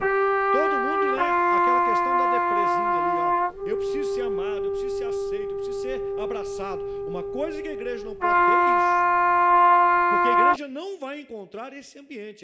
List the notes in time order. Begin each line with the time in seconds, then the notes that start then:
0.00 G4
1.18 F4
3.52 G4
8.21 F4